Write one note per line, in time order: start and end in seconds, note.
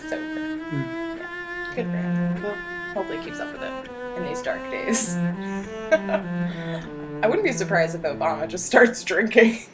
0.00 0.58 D#4
0.58 1.18 E4
1.18 1.77 F4
1.77 2.36 F3
2.39 2.96 F4
2.96 3.26 E4
3.26 3.55 D4
3.55 3.85 C4
3.86 4.45 B3
4.45 5.05 C4
5.05 5.34 F3
5.34 5.64 G3
5.65 5.94 A3
5.94 6.22 G3
6.22 6.52 F3
6.53 6.83 E3
6.85 7.44 D3
7.44 8.01 E3
8.01 8.61 A2